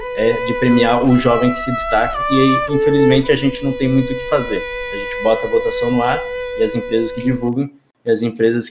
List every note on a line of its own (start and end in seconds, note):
0.00 1.07 B4
1.09 2.14 E5
2.14 2.68 D5
2.68 3.21 A4
3.22 7.49 B4